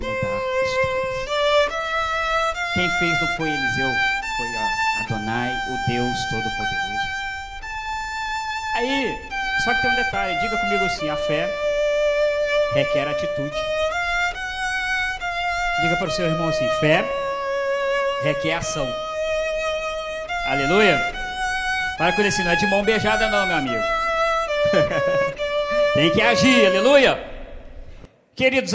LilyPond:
\new Staff \with { instrumentName = "violin" } { \time 4/4 \tempo 4 = 71 c''4. d''8 e''4 f''4 | g''4 a''4 g''2~ | g''4 a''2 g''4 | f''4 d''2. |
dis''8 f''8 fis''4 f''4 dis''4 | cis''2 dis''2 | f''4 fis''4 gis''4 fis''4 | e''4 d''8 cis''8 d''4 cis''4 | }